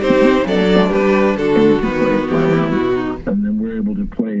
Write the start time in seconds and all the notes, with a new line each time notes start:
0.00 C4 D#4 G4 C5
0.45 F#3 D4 A4 D5
0.89 G3 G4 B4
1.36 D3 F#4 A4
1.82 D#3 B3 B4
2.28 E3 G4
2.49 E4
2.71 B2 F#4
2.94 D#4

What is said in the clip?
they're all solid, and they can play a fly around. And then we're able to play.